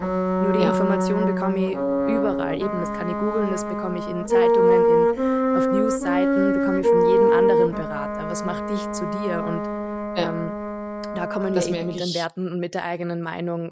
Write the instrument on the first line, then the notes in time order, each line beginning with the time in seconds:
bassoon
0.00 F#3
1.72 C#3
2.59 G#3
4.29 A#3
5.15 C4
5.99 C#4
6.82 A#3
7.71 G#3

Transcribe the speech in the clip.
Nur die ja. Information bekomme ich überall. Eben, das kann ich googeln, das bekomme ich in Zeitungen, in, auf Newsseiten, bekomme ich von jedem anderen Berater. Was macht dich zu dir? Und ja. ähm, da kommen wir das eben mit den Werten und mit der eigenen Meinung.